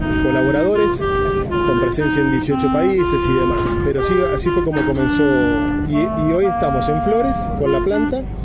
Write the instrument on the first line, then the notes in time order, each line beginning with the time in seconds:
clarinet
0.00 D#4
0.72 F4
0.98 G4
1.47 F4
1.96 D#4
2.47 C4
2.95 F4
3.94 G4
4.42 F4
4.69 D#4
4.95 D4
5.89 A3
6.41 A#3
7.62 F4
7.89 D4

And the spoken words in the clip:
colaboradores con presencia en 18 países y demás. Pero así, así fue como comenzó. Y hoy estamos en Flores con la planta,